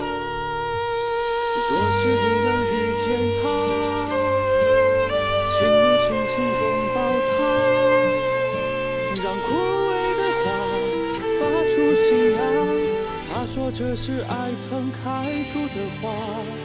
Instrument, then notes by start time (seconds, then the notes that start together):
violin
0.00 A#4
4.10 C5
5.09 D5
6.11 C5
9.16 A#4
11.20 A4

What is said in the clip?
若是你能遇见他，请你轻轻拥抱他，让枯萎发出新芽。他说这是爱曾开出的花。